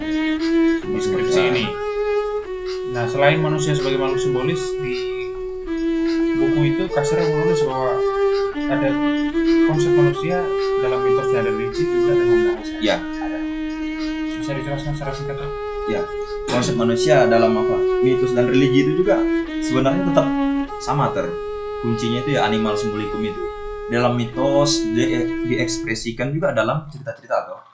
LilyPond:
\new Staff \with { instrumentName = "viola" } { \time 4/4 \tempo 4 = 74 dis'8 e'8 fis'4 gis'4 fis'4~ | fis'2. e'4~ | e'8 a'4 g'4 d'4 e'8 | f'8 g'2 f'4 dis'8~ |
dis'2~ dis'8 gis'4.~ | gis'8 fis'2. e'8 | dis'8 cis'4 gis'2~ gis'8~ | gis'2 e'2 | }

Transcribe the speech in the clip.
Sumber-sumber skripsi ya. ini. Nah, selain manusia sebagai makhluk simbolis di buku itu Kasirer menulis bahwa ada konsep manusia dalam mitos dan religi juga dalam bahasa. iya ada Bisa dijelaskan secara singkat? ya? konsep manusia dalam apa mitos dan religi itu juga sebenarnya tetap sama ter kuncinya itu ya animal simbolikum itu dalam mitos di, diekspresikan juga dalam cerita-cerita atau